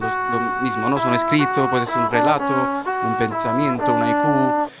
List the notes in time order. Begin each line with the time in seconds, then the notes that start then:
0.01 F#4
0.95 E4
1.39 F#4
1.87 E4
2.12 D4
2.38 C#4
2.85 F#4
3.31 E4
3.79 D4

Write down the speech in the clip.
Los- lo mismo, no son escritos, puede ser un relato, un pensamiento, un haiku.